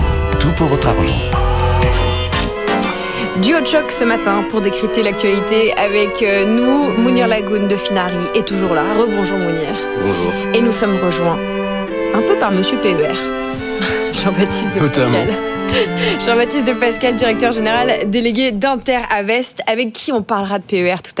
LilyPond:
<<
  \new Staff \with { instrumentName = "violin" } { \time 4/4 \tempo 4 = 106 e''2 dis''2~ | dis''8 e''8 fis''4 dis''4 e''4 | dis''4 e''4 cis''4 d''4 | cis''4 d''2 e''4 |
fis''4 g''2 e''4 | d''4 c''4 d''4 e''4 | fis''4 g''4. f''8 e''4 | f''4 e''2 d''4 | }
  \new Staff \with { instrumentName = "violin" } { \time 4/4 b'4 a'4 b'2~ | b'4 cis''4 b'4. ais'8 | b'2 cis''4 b'4 | ais'4 b'2 a'4~ |
a'4 g'4 b'4 c''4 | b'4 a'4 g'2 | a'4 ais'4 a'2~ | a'2~ a'8 g'8 fis'4 | }
  \new Staff \with { instrumentName = "viola" } { \time 4/4 g'4 fis'8 e'8 fis'2 | gis'4 fis'2 e'4 | fis'4 gis'4 fis'2~ | fis'2 g'4 e'4 |
d'2 g'2~ | g'4 e'4 d'4 c'4~ | c'4 d'2 cis'4 | d'2 cis'4 a4 | }
  \new Staff \with { instrumentName = "cello" } { \time 4/4 e'8 d'8 c'4 b2 | ais8 gis8 ais4 b4 cis'4 | b8 a8 gis4 ais4 b4 | fis4 b2 cis'4 |
d'4 b4 g4 c'4 | g4 a4 b4 c'4 | a4 g4 d'4 a8 g8 | f8 g8 a4 a,4 d4 | }
>>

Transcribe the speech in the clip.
Tout pour votre argent. Duo de choc ce matin pour décrypter l'actualité avec euh, nous. Mounir Lagoun de Finari est toujours là. Rebonjour Mounir. Bonjour. Et nous sommes rejoints un peu par Monsieur PER, Jean-Baptiste de Pascal. Jean-Baptiste de Pascal, directeur général délégué d'Inter Avest, avec qui on parlera de PER tout